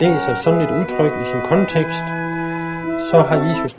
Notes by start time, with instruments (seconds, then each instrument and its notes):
0.00 tuba F#3, saxophone C#4, trumpet A#4, flute F#5
0.43 tuba G#3, saxophone G#4, trumpet B4, flute E5
0.65 tuba A#3
0.84 tuba B3, saxophone F#4, flute D#5
1.68 tuba E3, saxophone E4, flute G#5
2.83 tuba E4, flute E5
3.08 saxophone G4
3.26 tuba C4, saxophone F#4, trumpet A4
3.48 saxophone E4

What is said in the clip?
læser sådan et udtryk i sin kontekst, så har Jesus